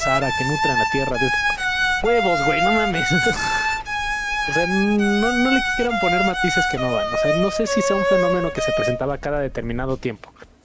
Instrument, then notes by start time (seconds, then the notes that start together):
violin
0.00 E5
0.21 A5
1.14 G#5
1.57 F#5
2.04 F5
2.92 F#5
3.36 A5
3.86 G#5
4.98 F#5
5.89 F5
6.33 F#5
6.77 D#5
7.66 C#5
8.55 D#5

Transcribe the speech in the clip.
Sahara que nutren la tierra. De Huevos, güey, no mames. o sea, no, no le quieran poner matices que no van. O sea, no sé si sea un fenómeno que se presentaba cada determinado tiempo.